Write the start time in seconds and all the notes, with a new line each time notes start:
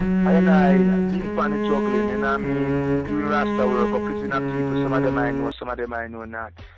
0.00 F#3
1.23 G#3
2.43 C#3
3.07 G#3
4.29 C#3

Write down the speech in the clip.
I and I have been pan juggling, you know what I mean? Doing Rasta work, uplifting our people. Some of them I know, some of them I know not.